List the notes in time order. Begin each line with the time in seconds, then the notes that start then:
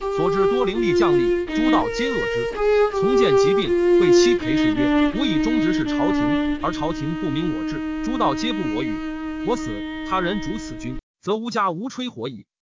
0.00 G4
0.74 F4
1.48 D#4
1.81 A#4
2.55 G#4
2.91 G4
3.66 F4
4.40 D#4
4.75 D4
5.13 D#4
5.85 D4
6.61 D#4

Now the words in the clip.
所知多灵力将吏，诸道皆恶之。从见疾病，为妻陪侍曰：“吾以忠直事朝廷，而朝廷不明我志，诸道皆不我与。我死，他人主此君，则吾家无吹火矣。”